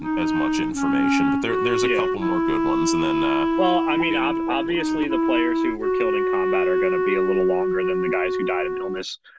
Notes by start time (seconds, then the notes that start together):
0.00 D#4
0.72 C#4
1.45 F#4
2.17 E4
4.71 D#4
5.06 E4
5.78 F#4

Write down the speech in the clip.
as much information, but there there's a Yeah. couple more good ones, and then uh, Well, I We'll mean, ob- into World War obviously, the players who were killed in combat are going to be a little longer than the guys who died of illness,